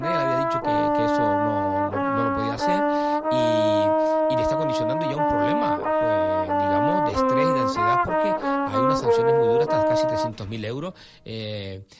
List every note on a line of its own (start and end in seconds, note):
0.00 0.63 E4
0.63 1.92 D4
1.93 2.58 C#4
2.59 3.23 D4
3.23 5.16 D#4
5.16 5.80 D4
5.84 6.48 D#4
6.48 7.12 D4
7.13 7.75 C4
7.75 8.07 F4
8.08 8.40 D#4
8.40 8.70 C#4
8.70 9.03 C4
9.04 9.67 A#3
9.67 10.31 D#4